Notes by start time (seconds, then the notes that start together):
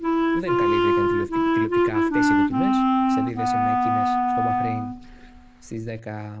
0.00 E4
0.44 F4
1.28 E4
1.68 F4
1.90 E4
2.10 D4
2.48 C4
3.33 B3